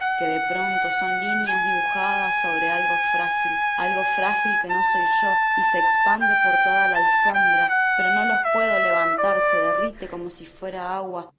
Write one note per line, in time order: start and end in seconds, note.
0.00 1.46 F#5
1.46 4.65 G#5
4.68 6.18 A5
6.19 6.94 G5
6.94 7.32 A5
7.33 7.69 G5
7.69 8.44 F#5
8.44 9.17 E5
9.17 9.92 D5